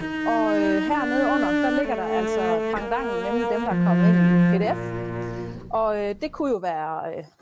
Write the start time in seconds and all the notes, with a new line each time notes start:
0.00 D#4
0.92 D4
1.84 A3
2.78 A#3
3.70 F3
4.63 A#2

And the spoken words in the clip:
og øh, hernede under, der ligger der altså pangdangen, nemlig dem, der er kommet ind i pdf. Og det kunne jo være,